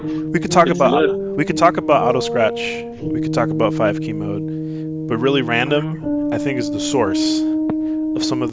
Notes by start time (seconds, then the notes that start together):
0.00 D#3
0.47 F3
0.99 G3
1.48 D#3
1.98 A#3
3.01 D#3
6.02 D4
7.02 D#4